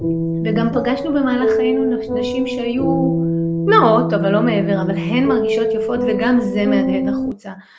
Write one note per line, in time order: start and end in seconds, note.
0.00 0.70 E3
0.72 1.39 C#4
1.39 2.07 A3
2.07 2.77 B3
2.79 5.23 E3
5.25 5.95 A3
5.95 6.64 B3
6.64 7.32 C4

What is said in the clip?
וגם פגשנו במהלך חיינו נשים שהיו נאות, אבל לא מעבר, אבל הן מרגישות יפות וגם זה מהדהד החוצה.